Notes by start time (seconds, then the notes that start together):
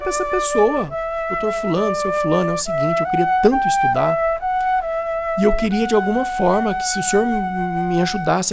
0.00 D5
0.89 E5
1.75 D5
2.65 E5
3.04 F#5
3.51 G5
3.94 E5
4.40 F#5
4.81 E5
5.69 F#5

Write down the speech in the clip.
para essa pessoa. Doutor Fulano, seu Fulano, é o seguinte: eu queria tanto estudar. E eu queria, de alguma forma, que se o senhor me ajudasse